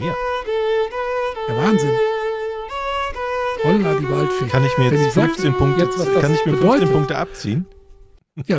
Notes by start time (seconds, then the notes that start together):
0.00 B4
0.45 A4
0.91 B4
1.34 A4
2.68 C#5
3.14 B4
3.57 A4
3.82 G4
4.03 F#4
4.48 B4
4.92 A4
5.15 E4
5.37 F#4
6.03 G4
6.26 A4
6.50 F#4
6.74 G4